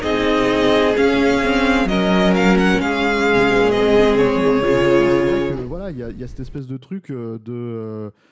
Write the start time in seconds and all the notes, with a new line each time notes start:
0.00 C4 D#4 G#4 D#5
0.95 C#4 F5
1.42 C4
1.84 F#3 C#4 A#4 D#5
2.34 F5
2.57 F#5
2.80 G#3 G#4 F5
3.70 C4 D#5
4.17 C#5
4.62 C#3 F4